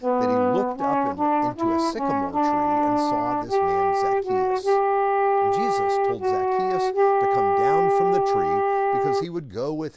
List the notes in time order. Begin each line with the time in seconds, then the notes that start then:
0.00 B3
0.75 C#4
1.14 D4
1.54 E4
1.93 C#4
2.30 D4
3.47 G4
4.22 F#4
4.61 G4
6.16 F#4
6.92 G4